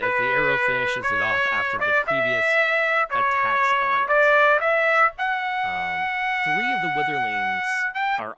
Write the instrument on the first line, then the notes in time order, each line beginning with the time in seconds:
trumpet
0.01 B4
1.02 C#5
1.79 D5
2.07 E5
3.10 C#5
4.08 D5
4.60 E5
5.18 F#5
7.94 G5